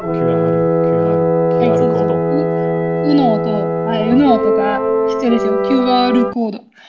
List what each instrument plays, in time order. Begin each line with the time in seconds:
0.00 tuba E3, trombone B3, horn G#4, trumpet E5
4.22 tuba A3, trombone C4, horn A4
5.26 tuba G3, trombone G4, horn B4